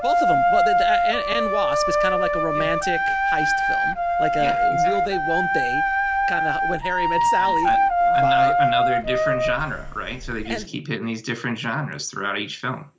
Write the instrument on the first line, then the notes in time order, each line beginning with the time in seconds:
flute
0.00 F5
1.12 D5
2.81 G5
3.94 F5
5.10 G5
6.81 A#5
7.64 G5
7.89 F5
9.03 D#5